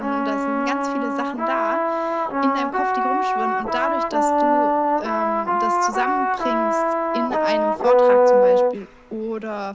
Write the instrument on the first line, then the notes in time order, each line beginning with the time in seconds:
trombone
0.00 C#4
1.37 E4
2.29 C#4
2.73 F#4
3.66 E4
4.11 D4
5.04 E4
5.46 F4
5.94 F#4
6.39 E4
7.32 D#4
7.82 B3